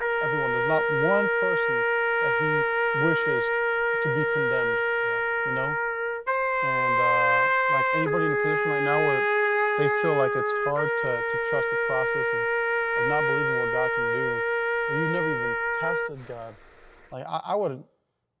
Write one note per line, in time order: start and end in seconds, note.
0.00 6.26 A#4
6.26 8.05 C5
8.05 10.74 G#4
10.76 16.13 A#4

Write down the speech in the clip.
Everyone. There's not one person that He wishes to be condemned. Yeah. You know, and uh, like anybody in a position right now where they feel like it's hard to to trust the process of of not believing what God can do, or you've never even tested God. Like I, I would,